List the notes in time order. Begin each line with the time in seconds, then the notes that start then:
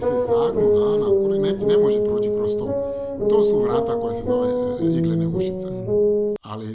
0.01 B3
0.27 A#3
0.55 G#3
1.06 G3
1.60 G#3
2.65 C#4
3.20 G#3
3.70 A#3
4.26 B3
4.79 E3
5.33 F#3
5.86 G#3